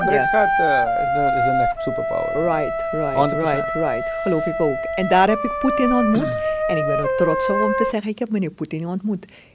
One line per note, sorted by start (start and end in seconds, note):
0.00 0.85 G5
0.85 1.73 F5
1.75 5.27 E5
5.27 6.15 D5
6.18 7.03 D#5
7.03 7.91 C5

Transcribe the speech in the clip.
BRICS gaat, eh, is, de, is de next superpower. Right, right, 100%. right, right. Geloof ik ook. En daar heb ik Poetin ontmoet. en ik ben er trots op om te zeggen, ik heb meneer Poetin ontmoet.